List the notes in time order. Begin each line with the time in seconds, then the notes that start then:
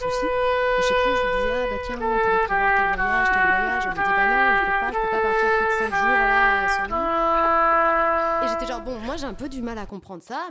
0.00 B4
1.99 A4
2.48 G4
2.97 F#4
3.96 G4
4.92 A4
5.90 G4
6.89 E4